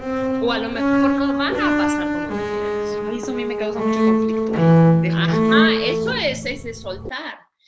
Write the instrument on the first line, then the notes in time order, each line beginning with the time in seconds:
double bass
0.00 C4
0.74 C#4
1.55 D4
2.29 G#3
3.79 A3
4.56 E3
5.32 A3